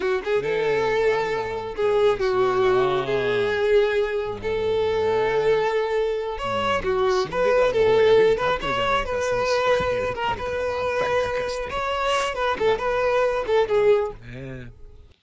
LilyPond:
\new Staff \with { instrumentName = "violin" } { \time 4/4 \tempo 4 = 136 fis'8 gis'8 a'2. | gis'4 fis'2 gis'4~ | gis'2 a'2~ | a'2~ a'8 cis''4 fis'8~ |
fis'8 b'4 a'4. b'8 cis''8~ | cis''8 b'2~ b'8 ais'8 b'8~ | b'2~ b'8 cis''4. | b'8 a'8 b'4. a'8 gis'4 | }